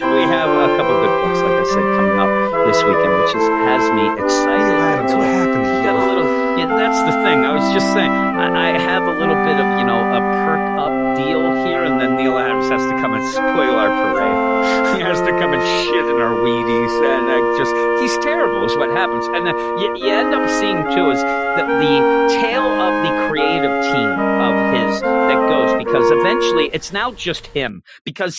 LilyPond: <<
  \new Staff \with { instrumentName = "trumpet" } { \time 4/4 \tempo 4 = 72 g''2 d''4 e''8 d''8 | c''4 d''4 e''2 | f''4 e''4 d''2~ | d''4 e''2 c''4 |
g''4 f''4 dis''4 d''4~ | d''1 | dis''4 f''4 g''4 gis''4 | f''4 dis''4 f''8 dis''8 cis''4 | }
  \new Staff \with { instrumentName = "saxophone" } { \time 4/4 c''2~ c''8 b'4. | a'4 g'2. | a'4 e'4 a'4 g'4~ | g'1 |
c''2 a'4 ais'4~ | ais'1 | gis'2 ais'4 c''4 | gis'4 ais'4 c''4 ais'4 | }
  \new Staff \with { instrumentName = "clarinet" } { \time 4/4 e'8 f'8 g'2 gis'4 | e'4 d'4 c'2~ | c'2. b4~ | b4 c'2. |
dis'4 c'4 f'2~ | f'1 | dis'4 cis'2 dis'4 | cis'2 c'4 f'4 | }
  \new Staff \with { instrumentName = "bassoon" } { \time 4/4 c8 d8 e8 f8 g4 e4 | a4 b4 c'4 b4 | a4 g4 f4 g4~ | g4 c2. |
c'4 a4 f4 ais4~ | ais1 | c'4 cis'4 ais4 gis4 | cis'4 g4 a4 ais4 | }
>>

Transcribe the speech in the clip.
we have a couple good books, like I said, coming up this weekend, which is has me excited. Neal Adams, little- what happened to I you? got a little. Yeah, that's the thing. I was just saying. I, I have a little bit of you know a perk up deal here, and then Neal Adams has to come and spoil our parade. He has to come and shit in our Wheaties, and uh, just he's terrible. Is what happens, and uh, you, you end up seeing too is the the tale of the creative team of his that goes because eventually it's now just him because